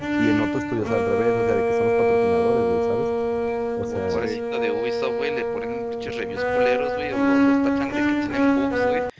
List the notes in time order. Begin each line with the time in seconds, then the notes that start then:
0.00 D4
0.84 A#3
6.34 B3
7.11 C#4
7.90 D4
8.31 C#4
8.71 B3